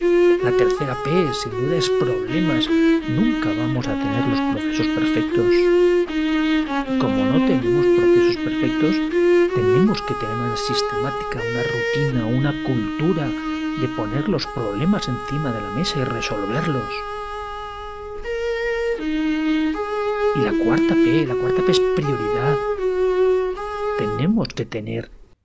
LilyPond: \new Staff \with { instrumentName = "viola" } { \time 4/4 \tempo 4 = 79 f'8 fis'8 gis'4 fis'4 dis'8 e'8 | dis'4 cis'4 dis'4 f'4 | dis'8. cis'16 c'4 f'4 dis'4 | f'8 fis'8 gis'2 ais'4 |
dis'2. gis'4~ | gis'1 | ais'4 dis'4 gis'4 e'4 | fis'4 gis'4 fis'4 gis'4 | }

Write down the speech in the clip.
La tercera P, sin duda, es problemas. Nunca vamos a tener los procesos perfectos. Y como no tenemos procesos perfectos, tenemos que tener una sistemática, una rutina, una cultura de poner los problemas encima de la mesa y resolverlos. Y la cuarta P, la cuarta P es prioridad. Tenemos que tener